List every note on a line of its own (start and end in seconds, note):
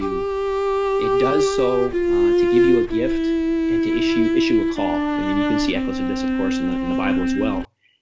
0.00 1.90 G4
1.91 2.87 F4
2.90 4.75 E4
4.75 5.71 D4
5.72 7.62 C4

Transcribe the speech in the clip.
you, it does so uh, to give you a gift and to issue issue a call. I mean, you can see echoes of this, of course, in the in the Bible as well.